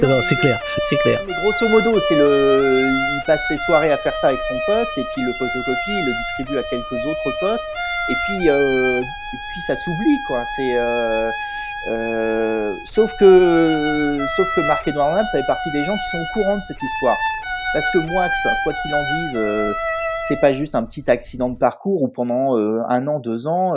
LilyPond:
\new Staff \with { instrumentName = "violin" } { \time 4/4 \tempo 4 = 93 f''4 d''4 f''4 d''8 dis''8 | f''4 fis''8 f''8 dis''2 | f''2 dis''2 | f''4 g''4 gis''2~ |
gis''1 | fis''2 e''4 fis''4~ | fis''2 a''4 fis''4 | g''4 fis''4 e''2 | }